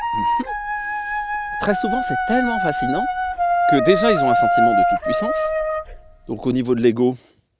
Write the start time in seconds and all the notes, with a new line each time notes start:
0.00 A#5
0.45 G#5
1.69 F#5
3.36 F5
3.77 D#5
4.16 F5
5.01 D#5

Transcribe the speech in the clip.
Mhm. Très souvent, c'est tellement fascinant que déjà, ils ont un sentiment de toute puissance. Donc au niveau de l'ego,